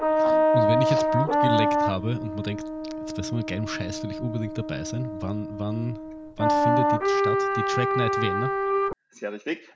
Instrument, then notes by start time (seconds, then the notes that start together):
trombone
0.00 D#4
1.29 D4
1.93 D#4
6.38 D4
7.00 G4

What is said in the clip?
kann. Und wenn ich jetzt Blut geleckt habe und man denkt, jetzt bei so einem geilen Scheiß will ich unbedingt dabei sein, wann, wann, wann findet die statt? Die Track Night Vienna? Sehr richtig.